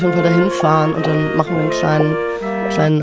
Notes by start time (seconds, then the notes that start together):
0.00 A3 F4 C5 F5
0.47 A#3 C#5
0.71 A#4
0.95 C4 F#4 A4 D#5
1.21 A#3 A#4
1.43 A3 F4 C5 F5
1.69 D#5
1.90 A#3 A#4 D5
2.40 G3 A#3 E5